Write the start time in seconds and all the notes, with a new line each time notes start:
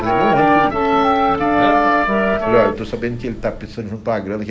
0.00 E4 A#4 C#5 G5
0.36 D4 D5
0.70 C#4 A4 E5 A5
1.03 G5
1.38 D4 D5 F5
2.05 G3 A#4 E5
2.38 A3 A4 C#5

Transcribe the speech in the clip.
fazia bem um ano que eu tinha subido. né? Aham. Eu falei, ó, eu tô sabendo que ele tá pensando em juntar uma grana, que